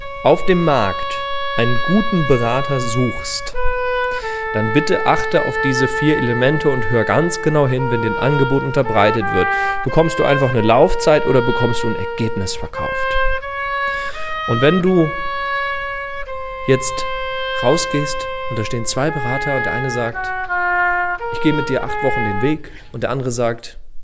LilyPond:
\new Staff \with { instrumentName = "oboe" } { \time 4/4 \tempo 4 = 85 cis''1~ | cis''4 b'4 a'2~ | a'2. ais'4~ | ais'8 a'8 g'4 c''4 ais'4~ |
ais'2 c''4 cis''4 | dis''4 cis''2 c''4~ | c''2. gis'4~ | gis'8 fis'8 f'4 ais'4 gis'4 | }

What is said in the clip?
auf dem Markt einen guten Berater suchst, dann bitte achte auf diese vier Elemente und hör ganz genau hin, wenn dir ein Angebot unterbreitet wird. Bekommst du einfach eine Laufzeit oder bekommst du ein Ergebnis verkauft? Und wenn du jetzt rausgehst und da stehen zwei Berater und der eine sagt, ich gehe mit dir acht Wochen den Weg und der andere sagt,